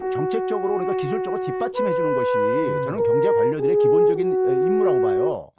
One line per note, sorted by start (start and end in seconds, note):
0.00 1.74 F#4
1.74 2.92 B4
2.95 3.55 A#4
3.58 4.14 G#4
4.14 5.33 F#4